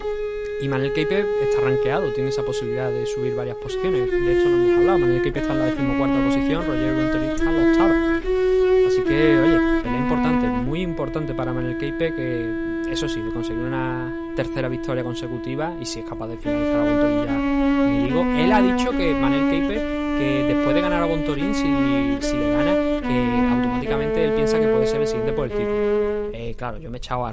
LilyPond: \new Staff \with { instrumentName = "viola" } { \time 4/4 \tempo 4 = 73 gis'1~ | gis'8 fis'8 f'4. dis'8 cis'4 | dis'4 e'4 fis'4 e'4 | b4 e'2.~ |
e'1 | d'4 cis'4 b4 cis'4 | d'2 cis'4 d'4 | b4 a2 gis4 | }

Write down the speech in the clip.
Y Manel Keipe está rankeado, tiene esa posibilidad de subir varias posiciones. De esto no hemos hablado. Manel Keipe está en la decimocuarta posición, Roger Bontorin está en la octava. Así que, oye, pelea importante, muy importante para Manel Keipe, que eso sí, de conseguir una tercera victoria consecutiva, y si es capaz de finalizar a Bontorin ya ni digo. Él ha dicho que Manel Keipe, que después de ganar a Bontorin, si, si le gana, que automáticamente él piensa que puede ser el siguiente por el título. Eh, claro, yo me he echado a